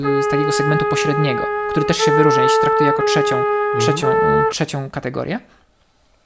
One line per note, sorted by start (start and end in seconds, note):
0.03 1.98 G#4
1.98 2.98 A4
2.98 3.98 G#4
4.01 4.51 A4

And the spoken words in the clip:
y, z takiego segmentu pośredniego, który też się wyróżnia i się traktuje jako trzecią, mhm. trzecią, y, trzecią kategorię.